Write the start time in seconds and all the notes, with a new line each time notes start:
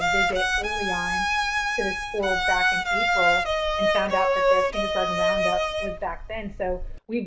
0.00 F5
0.35 F#5
0.63 G#5
2.22 F#5
2.85 F5
3.45 D#5
4.10 C#5
4.72 D#5